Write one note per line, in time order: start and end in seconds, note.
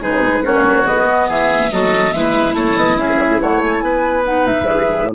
0.00 0.42 G#3
0.00 0.42 D#4
0.00 0.43 G#4
0.00 0.45 B4
0.42 0.86 A#3
0.42 0.83 C#4
0.42 1.28 F#4
0.42 0.87 C#5
0.83 1.68 B3
0.83 1.28 B3
0.83 1.29 D#5
1.28 1.71 E3
1.28 1.70 G#4
1.28 1.71 E5
1.71 2.12 F#3
1.71 2.13 F#4
1.71 2.14 A4
1.71 2.12 D#5
2.12 2.53 G#3
2.12 4.24 E4
2.12 2.54 B4
2.12 2.54 E5
2.53 2.74 A3
2.53 2.96 A4
2.53 2.77 C#5
2.76 2.97 B3
2.76 2.98 D#5
2.97 3.40 C#4
2.97 3.41 G#4
2.97 3.40 E5
3.40 3.82 A3
3.40 3.83 C#5
3.40 3.61 F#5
3.62 3.73 G#5
3.73 3.80 A5
3.80 4.65 B3
3.80 5.09 B4
3.80 4.22 G#5
4.24 4.66 D#4
4.24 4.46 F#5
4.46 5.09 E5
4.65 5.07 E3
4.65 5.08 G#4